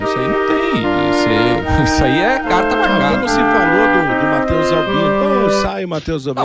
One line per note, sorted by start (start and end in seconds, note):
0.00 0.80 D#4
0.00 0.81 G4
0.00 2.42 A#4
0.00 0.81 D#5
0.81 1.60 D4
0.81 1.61 F4
0.81 1.62 F5
1.60 2.41 D#4
1.60 3.24 D#4
1.60 2.43 G5
2.43 2.84 A3
2.43 3.25 C5
2.43 4.05 F5
2.85 3.23 G3
3.23 3.63 A3
3.23 4.04 D4
3.23 4.46 G4
3.63 4.04 B3
4.04 4.85 C4
4.04 4.44 D#4
4.04 4.87 D#5
4.46 4.85 F4
4.46 5.27 C5
4.85 5.66 G3
4.85 5.66 G4
4.85 5.66 D5
5.30 5.66 B4